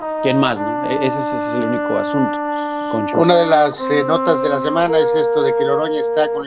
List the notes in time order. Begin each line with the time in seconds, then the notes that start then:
0.00 D#4
0.54 D4
3.76 C4
4.86 A#3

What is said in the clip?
quién más, ¿no? E-, ese, es el único asunto. Una de las eh, notas de la semana es esto de que Loroña está con